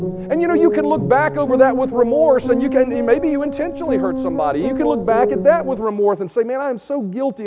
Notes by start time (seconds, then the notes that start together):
0.00 F#3
0.48 G#3
0.97 C#3
1.45 C4
1.91 A#3
2.43 C4
2.89 C#4
3.86 C4
4.33 C#4
4.61 C4
4.81 A#3
5.08 G#3
5.32 F#3